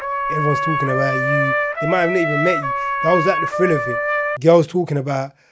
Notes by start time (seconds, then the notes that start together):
0.00 C#5
0.87 D5
1.75 E5
2.62 C#5
3.51 D5